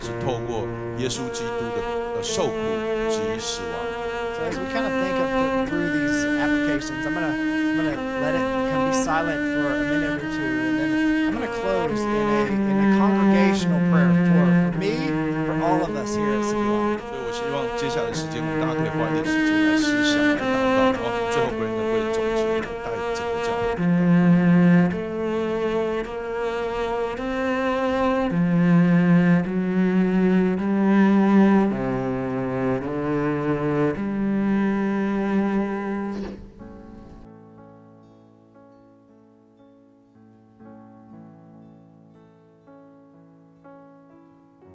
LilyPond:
\new Staff \with { instrumentName = "cello" } { \time 4/4 \tempo 4 = 53 ais,4 ais4 a4 ais4 | c'4 d'4 dis'4 c'4 | d'4 dis'4 ais8 gis8 g4 | f4 dis4 gis4 ais4 |
dis4 dis'8 d'8 c'8 ais8 a4 | ais4 f4 a4 ais4 | c'4 f4 fis4 g4 | c4 d4 g2 | }